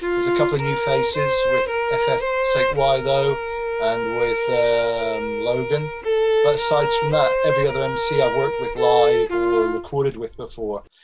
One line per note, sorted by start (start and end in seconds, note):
0.00 0.55 F4
0.58 1.12 A#4
1.13 1.66 C5
1.66 2.20 A#4
2.20 2.75 C5
2.75 6.02 A#4
6.03 6.58 A4
6.58 7.11 A#4
7.11 7.66 C5
7.66 8.75 A#4
8.76 9.30 A4
9.30 9.84 F4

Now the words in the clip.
there's a couple of new faces with FF Sake Y, though and with um, Logan. But aside from that, every other MC I've worked with live or recorded with before,